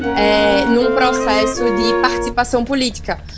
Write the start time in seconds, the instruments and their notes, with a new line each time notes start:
0.00 tuba A#3, viola C#4, saxophone A#4, oboe F#5
0.77 tuba A3, viola C4, saxophone C5, oboe F5
1.19 oboe D#5
1.54 tuba A#3, viola F4, saxophone A#4, oboe C#5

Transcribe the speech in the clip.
é, num processo de participação política,